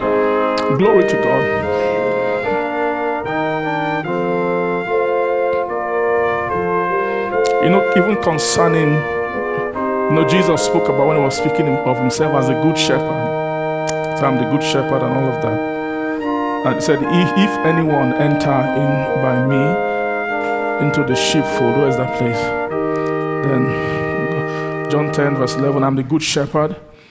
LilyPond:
<<
  \new Staff \with { instrumentName = "trumpet" } { \time 4/4 \tempo 4 = 74 gis'4 dis''4 f''2 | g''4 f''2 d''4 | c''4 f''4 d''2 | c''4 f''2 g''4~ |
g''1 | ais''4 gis''4 g''2 | f''2 g''4 f''4 | dis''1 | }
  \new Staff \with { instrumentName = "horn" } { \time 4/4 dis'4 ais'4 c''4 ais'4~ | ais'4 a'4 c''4 ais'4 | a'8 ais'8 c''4 ais'4. gis'8 | g'4 c''4 ais'2~ |
ais'1~ | ais'2. c''4~ | c''4 ais'2.~ | ais'1 | }
  \new Staff \with { instrumentName = "trombone" } { \time 4/4 c'4 dis'2 d'4 | dis'8 d'8 c'4 f'2~ | f'1 | dis'2 d'4 dis'4~ |
dis'1 | f'8 dis'8 f'4 dis'2~ | dis'4 d'4 dis'4. d'8 | g'1 | }
  \new Staff \with { instrumentName = "tuba" } { \time 4/4 gis4 g4 gis4 ais4 | dis4 f4 a4 ais4 | f8 g8 a4 ais8 a8 ais8 b8 | c'8 ais8 gis4 ais4 dis4~ |
dis2. dis'4 | d'2 dis'8 d'8 c'8 ais8 | gis2 g8 gis8 ais4 | dis1 | }
>>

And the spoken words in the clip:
glory to god Amen. You know, even concerning, you know, Jesus spoke about when he was speaking of himself as a good shepherd. So I'm the good shepherd and all of that. And he said, if, if anyone enter in by me into the sheepfold, where is that place? Then John 10, verse 11, I'm the good shepherd.